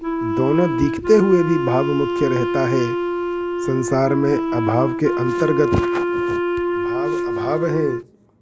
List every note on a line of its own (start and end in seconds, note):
0.00 1.00 E4
1.01 4.01 F4
4.02 5.02 E4
5.02 8.02 F4